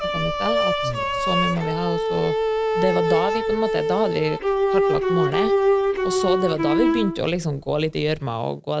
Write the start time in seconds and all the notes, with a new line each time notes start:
0.00 D5
0.93 C#5
1.60 A4
4.41 G4
5.01 F#4
5.32 G4
5.96 F#4
6.57 E4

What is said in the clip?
snakka om i sted, at så mye må vi ha, og så Det var da vi på en måte Da hadde vi kartlagt målet. Og så det var da vi begynte å liksom gå litt i gjørma og gå